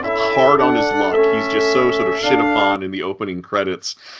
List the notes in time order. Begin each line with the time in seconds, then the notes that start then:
0.00 C#4 E4 A4 E5
0.57 D4 F#5
1.10 A3 C#4 E5
2.22 D4 F5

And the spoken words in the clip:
hard on his luck. He's just so sort of shit upon in the opening credits,